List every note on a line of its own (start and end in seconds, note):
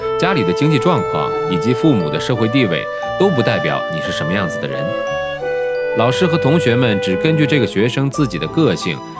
0.00 2.31 A4
2.34 4.65 D5
4.68 5.40 C#5
5.40 7.70 B4